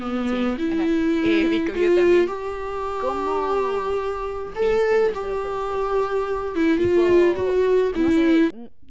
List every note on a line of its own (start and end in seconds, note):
0.00 0.57 B3
0.58 1.71 E4
1.74 2.27 F4
2.27 4.53 G4
4.55 5.12 A4
5.14 6.55 G4
6.55 6.78 E4
6.78 7.34 F4
7.35 7.91 F#4
7.95 8.50 E4